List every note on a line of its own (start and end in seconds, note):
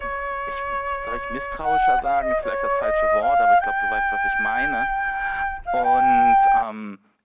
0.00 1.60 C#5
1.61 2.01 F#5
2.03 2.21 F5
2.21 2.41 D#5
2.42 2.81 C#5
2.81 3.21 D#5
3.22 3.60 F5
3.60 5.61 G5
5.65 5.83 F5
5.83 6.63 G5